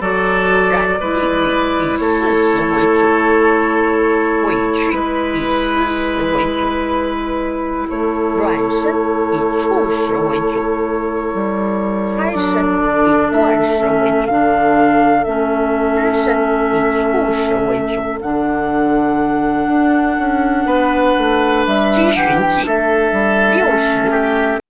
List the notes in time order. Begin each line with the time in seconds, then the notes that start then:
0.00 F#3 F#4 A4 D5
1.00 G#3 E4 B4
1.98 A3 A4 C#5
4.91 G#3 B4
7.89 A3 A4 C#5
11.34 G3
12.32 F#3 D4 D5
12.81 D3
13.31 A3 E5
13.77 C#4
14.25 D3 D4 F5
15.23 A3 C#4 E5
18.21 D3 D4 F#5
19.67 D4
20.18 C#4
20.65 B3 B4
21.18 A3
21.66 G3 E5
22.14 E3 G4 F#5
22.40 G5
22.65 A3 A4 E5
23.11 G3
23.60 A3 C#4
24.10 G4